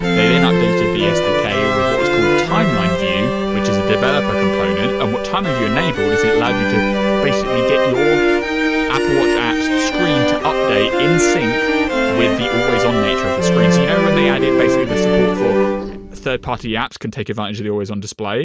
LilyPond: <<
  \new Staff \with { instrumentName = "violin" } { \time 4/4 \tempo 4 = 121 f''4 c''4 d''4 e''4 | f''4 e''4 d''2~ | d''2. e''4 | fis''4 g''4 d''4 dis''4 |
f''4 g''4 ais''4 g''4~ | g''4 dis''4 f''4 g''4 | f''8 dis''8 f''4 e''4 d''4~ | d''4 c''4 d''4 b'4 | }
  \new Staff \with { instrumentName = "violin" } { \time 4/4 a'2 b'4 c''4~ | c''8 b'8 c''2 b'4~ | b'2. c''8 b'8 | a'4 b'2 c''4 |
ais'2.~ ais'8 c''8 | d''4 c''4. ais'4. | c''4 d''4. c''4. | b'4 g'4 a'4 g'4 | }
  \new Staff \with { instrumentName = "viola" } { \time 4/4 c'4 f'2 g'4 | f'4 g'2.~ | g'1 | d'2 g'2 |
f'4 dis'4 f'4 dis'4 | d'4 g'4 f'4 dis'8 d'8 | c'4 g'2 a'4 | g'8 f'8 e'4 d'2 | }
  \new Staff \with { instrumentName = "cello" } { \time 4/4 f2 e8 d8 c4 | d4 e8 f8 g2~ | g2. c'4 | d'4 g2 c'4 |
d'4 dis'4 d'4 dis'4 | b4 c'4 d'4 dis'4 | a4 b4 c'4 f4 | g4 c4 fis4 g4 | }
>>